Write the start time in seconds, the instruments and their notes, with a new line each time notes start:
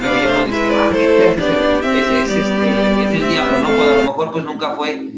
0.00 cello B3, viola D4, violin D5 F5
0.23 cello A3, violin C5
0.45 cello G#3, viola E4
0.51 violin B4 E5
0.70 violin D5
0.91 cello A3, violin A4 C5
1.37 cello B3, viola D4, violin G4 D5
1.81 viola C4, cello C4, violin E5
2.28 cello G3, viola B3, violin D5
3.20 cello C4, viola C4, violin E5
3.40 cello B3
3.64 cello A3, violin A4 F5